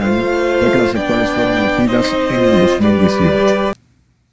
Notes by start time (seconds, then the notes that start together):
0.00 A3 F4 C5 F5
0.95 B3 D4 D5 G5
1.85 C4 D#4 C5 D#5
2.35 F4
2.79 G3 G4 B4 D5